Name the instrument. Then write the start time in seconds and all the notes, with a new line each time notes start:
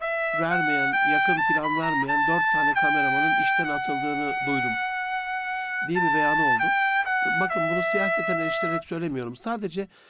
trumpet
0.00 E5
0.49 F#5
0.92 G5
1.37 A5
1.62 B5
1.82 A#5
2.07 A5
2.74 G5
3.64 F#5
5.94 A5
6.59 G5
7.05 F#5
7.49 E5